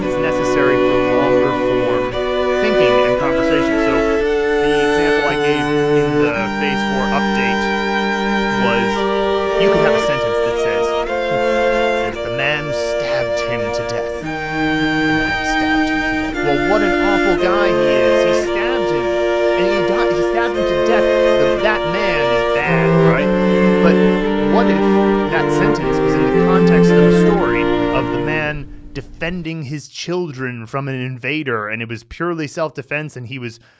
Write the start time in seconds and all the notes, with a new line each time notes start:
0.00 B2 D4 F#4 B4
2.11 B3 F#4 B4 D5
3.17 C#4 E4 E5
3.70 A4
4.19 D4 F#5
5.28 D3
6.33 G3 A#4 G5
8.95 G4 D5
9.50 A3
10.01 A#3 F4
10.56 D#5
11.05 A3 C5 F5
12.12 A#3 A#4 D5
14.21 D#3 D#4 G5
15.27 D#4
16.33 D4 F4 F5
17.37 A3 C5 D#5
18.44 A#3 A#4 D5
20.54 A3 C5 D#5
21.57 A#3 A#4 D5
22.64 E3 G4 C5
23.16 F#3 D4 A4
24.20 G3 A#4
24.77 G4
25.26 D3 F4
25.79 D#3 C4 G4
26.32 F3 A4
26.85 D4 F4
27.12 D#4
27.37 A#2 D4 A#4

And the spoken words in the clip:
that's necessary for longer form thinking and conversation. So the example I gave in the phase four update was you could have a sentence that says says the man stabbed him to death. The man stabbed him to death. Well, what an awful guy he is. He stabbed him and he died, he stabbed him to death. The, that man is bad, right? But what if that sentence was in the context of a story of the man defending his children from an invader and it was purely self-defense and he was